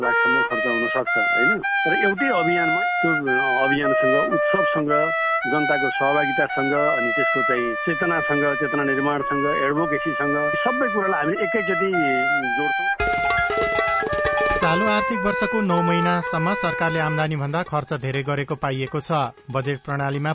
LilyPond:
\new Staff \with { instrumentName = "trumpet" } { \time 4/4 \tempo 4 = 111 ais'4 dis''4 f''4 g''4 | f''2 g''4 dis''4 | d''4 e''4 fis''4 g''4 | fis''8 e''4. d''2~ |
d''4 cis''4 d''2~ | d''4 e''4 f''4 g''4 | f''4 e''4 d''4 c''4 | b'4 a'4 b'2 | }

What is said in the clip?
लाखसम्म खर्च हुन सक्छ होइन? तर एउटै अभियानमा त्यो अभियानसँग उत्सवसँग जनताको सहभागितासँग अनि त्यसको चाहिँ चेतनासँग चेतना निर्माणसँग एडभोकेसीसँग सबै कुरालाई हामीले एकैचोटि जोड्छौँ। चालू आर्थिक वर्षको नौ महिनासम्म सरकारले आमदानी भन्दा खर्च धेरै गरेको पाइएको छ। बजेट प्रणालीमा